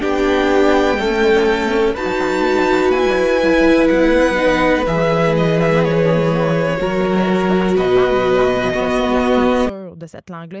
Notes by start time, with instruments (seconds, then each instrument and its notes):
0.00 cello B3, viola D4, violin G4 G5
0.98 viola A3, cello C#4, violin A4
1.94 cello D#4, viola F#4, violin B4 A5
2.90 cello E4, violin G#5
3.43 viola E4
3.88 cello B3, violin F#5
4.35 viola D#4
4.86 cello E3, viola G#4, violin E5
5.36 violin D#5
5.60 violin E5
5.83 violin C#5
6.76 cello F#3, viola F#4, violin A#4
7.76 cello B2, violin B4 D#5
8.73 cello B3, viola B3, violin F#4